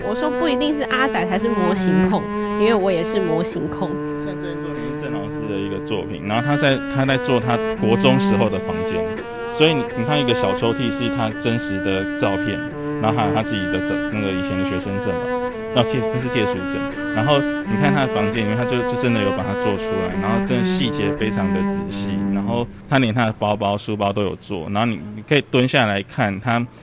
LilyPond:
\new Staff \with { instrumentName = "cello" } { \time 4/4 \tempo 4 = 85 b4 a4 gis8 fis8 gis4 | a4 d2.~ | d4 d'8 cis'8 b8 a8 g4 | a4 ais4 b4 cis'4 |
d'2 d4 d'4 | cis'4 b4 a4 b8 cis'8 | d'4 g8 a8 b4 c'8 b8 | a8 g8 fis8 d8 g4 g,4 | }